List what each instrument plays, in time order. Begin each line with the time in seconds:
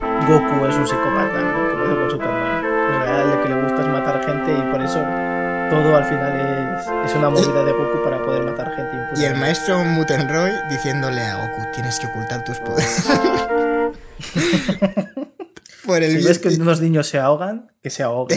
0.00 bassoon A2, clarinet C4, trumpet E4, flute A4
0.43 bassoon A3
0.65 clarinet D4, flute B4
0.87 clarinet E4, trumpet A4, flute C5
1.11 bassoon G3
1.28 bassoon F3, clarinet D4, flute D5
1.52 bassoon E3, clarinet E4
1.73 bassoon D3, clarinet F4
2.16 bassoon G#3, clarinet E4, trumpet B4, flute E5
2.60 bassoon A3, trumpet A4, flute C5
3.04 bassoon B3, clarinet D4, trumpet G4, flute D5
3.46 clarinet C4, bassoon C4, flute E5
4.38 bassoon C3
4.79 bassoon F3, trumpet A4, flute F5
6.84 bassoon A3, clarinet F4, trumpet C5
7.27 bassoon A#3, trumpet A#4, flute D5
8.16 bassoon A#2
8.58 bassoon D#3, clarinet D#4, flute G5
12.60 bassoon A#2
13.02 bassoon A3, clarinet C4, trumpet C5, flute F5
13.47 bassoon A#3, clarinet D4, trumpet A#4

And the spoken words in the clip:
Goku es un psicópata, ¿no? Como hizo con Superman. Y en realidad lo que le gusta es matar gente y por eso todo al final es, es una movida de Goku para poder matar gente impunemente. Y el maestro Mutenroy diciéndole a Goku, tienes que ocultar tus poderes. Por el si ves que unos niños se ahogan, que se ahoguen.